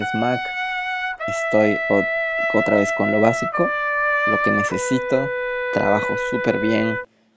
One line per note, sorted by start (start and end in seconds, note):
0.00 1.16 F#5
1.19 3.52 E5
3.52 4.70 D5
4.70 7.05 B4